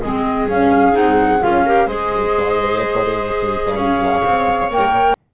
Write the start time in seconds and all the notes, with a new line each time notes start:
0.00 G#3 C4 G#4 D#5
0.48 C#4 F5
0.91 C4 D#4 F#5
1.40 C#4 F4 F5
1.65 G4 A#4
1.86 G#3 G#4 C5 D#5
3.75 C#4 C#5 F5
4.24 C4
4.70 A#3 A#4 G5